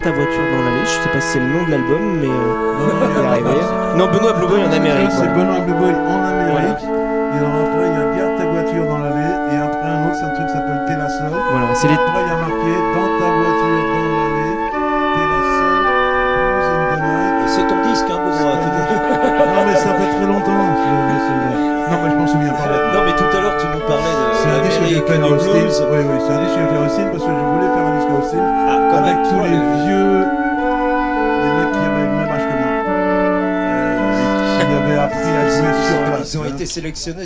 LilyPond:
<<
  \new Staff \with { instrumentName = "flute" } { \time 4/4 \tempo 4 = 53 b'2 cis''4 d''4 | e''4 fis''4 e''2 | fis''2 gis''4 a''4~ | a''2 g''2 |
fis''2 g''4 fis''4~ | fis''4 e''4 d''4 e''4 | fis''4 g''4 fis''2 | e''4 d''8 e''2~ e''8 | }
  \new Staff \with { instrumentName = "oboe" } { \time 4/4 gis'2 a'2~ | a'1~ | a'2 b'4 cis''4~ | cis''4 d''2 a'4~ |
a'1 | d''4 cis''4 a'2~ | a'2. b'4~ | b'8 a'4. b'4 a'8 g'8 | }
  \new Staff \with { instrumentName = "clarinet" } { \time 4/4 e'2. a4 | cis'4 d'4 cis'2 | d'2. e'4~ | e'4 fis'2 e'4 |
d'2 e'4 d'4 | a'4. g'8 fis'4 e'4 | d'4 cis'4 d'2~ | d'8 cis'8 d'2 cis'4 | }
  \new Staff \with { instrumentName = "bassoon" } { \time 4/4 e2 a8 g8 fis4 | g8 fis8 e8 d8 a2 | d'4 cis'4 b4 a4~ | a4 d'8 cis'8 b4 cis'4 |
d'2 cis'4 d'4 | d4 a4 d4 cis'4 | b4 a4 d'8 cis'8 b8 a8 | g8 a8 fis4 g4 a4 | }
>>